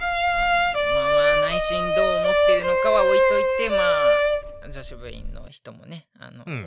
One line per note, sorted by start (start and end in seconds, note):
0.00 0.74 F5
0.74 1.48 D5
1.50 2.23 D#5
2.23 2.60 D5
2.62 3.69 C5
3.69 4.43 D5